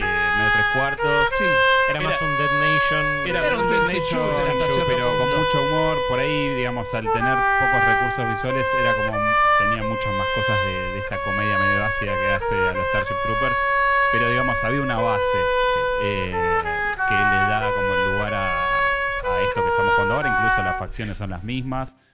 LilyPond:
\new Staff \with { instrumentName = "oboe" } { \time 4/4 \tempo 4 = 92 gis'4. ais'8 c''4 cis''4~ | cis''4 b'8 ais'8 b'2~ | b'2~ b'8. a'16 g'4~ | g'4 c''4 d''4 c''4~ |
c''4 cis''4. c''8 ais'8 c''8 | cis''2. b'4~ | b'4 a'8 gis'8 fis'4 b'4 | cis''4. b'8 ais'4 fis'4 | }